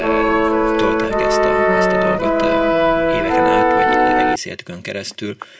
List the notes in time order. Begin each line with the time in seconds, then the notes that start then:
0.00 A3 E4 C#5
0.51 B4
1.09 G#3 F#4 A4 D#5
1.67 F#3
2.17 G#3 E4 B4 E5
2.71 E3
3.28 B3 A4 F#5
3.82 B2 D#4